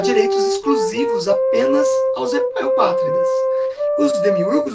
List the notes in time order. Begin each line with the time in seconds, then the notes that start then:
0.00 G4
0.63 A4
0.94 A#4
1.27 C5
2.22 B4
2.52 C5
3.76 D5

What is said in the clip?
direitos exclusivos apenas aos eupátridas. Os demiurgos